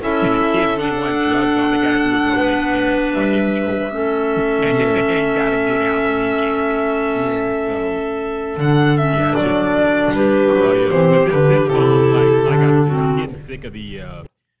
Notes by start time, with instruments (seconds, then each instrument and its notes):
0.00 double bass C#4, clarinet E4 A4, violin E5
0.78 clarinet D4, double bass D4, violin F#5
2.36 double bass B3, clarinet B4
3.13 double bass G3, violin E5
3.90 double bass A3, clarinet C#4 A4
8.56 double bass D3, clarinet D4, violin F#5
8.97 clarinet C#4, violin E5
9.15 clarinet D4
9.35 double bass F#3, violin D5
10.10 double bass G3, clarinet G4, violin B4
10.51 double bass F#3
10.89 double bass E3, clarinet C4, violin C5
11.30 double bass D3, clarinet D4, violin B4
11.69 double bass C3, clarinet E4, violin A4
12.46 double bass D3, clarinet D4
12.86 clarinet C4 F#4